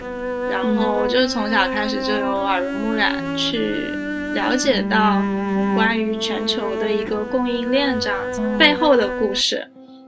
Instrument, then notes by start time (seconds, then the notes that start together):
cello
0.00 B3
1.20 C4
2.36 C#4
3.53 D4
4.72 G3
5.89 A3
7.09 B3